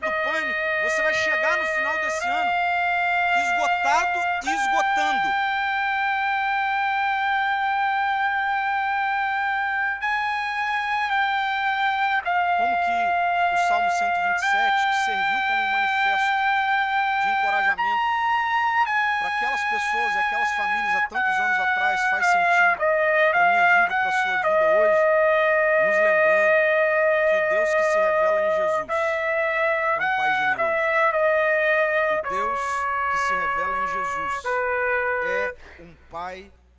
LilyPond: \new Staff \with { instrumentName = "trumpet" } { \time 4/4 \tempo 4 = 54 dis''2 f''2 | g''1~ | g''4 gis''4 g''4 f''4~ | f''4 g''2. |
ais''4 gis''2 fis''4 | f''8 dis''8 f''8 fis''8 dis''2~ | dis''2 e''4 fis''8 e''8 | dis''4 cis''2 b'4 | }